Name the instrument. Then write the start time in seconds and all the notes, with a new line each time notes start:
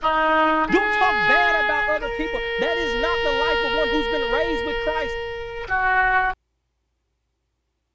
oboe
0.02 D#4
0.68 G#4
2.00 A#4
5.68 F#4